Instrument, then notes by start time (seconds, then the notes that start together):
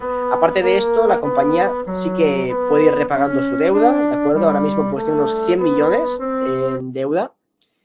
bassoon
0.00 B3
0.62 A#3
1.22 B3
1.86 F#3
2.47 B3
3.10 C#4
3.72 D4
4.34 G3
4.95 A3
5.57 B3
6.18 C4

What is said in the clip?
Aparte de esto, la compañía sí que puede ir repagando su deuda, ¿de acuerdo? Ahora mismo pues tiene unos 100 millones en deuda,